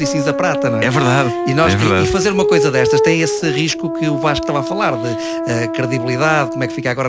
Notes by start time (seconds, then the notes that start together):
0.00 C#4
0.90 F4
1.83 F#4
2.30 G#4
2.72 A4
3.18 G#4
3.42 F#4
3.69 E4